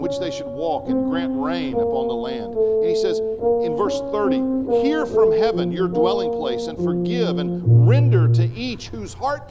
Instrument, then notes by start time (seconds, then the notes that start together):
tuba
0.00 C#4
0.86 C4
1.72 A#3
2.54 A3
3.40 A#3
3.84 C#4
4.23 C4
4.67 A#3
5.12 A3
5.52 F3
5.92 A#3
6.77 F3
7.65 A#2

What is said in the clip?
which they should walk and grant rain upon the land. And he says in verse 30, Hear from heaven your dwelling place and forgive and render to each whose heart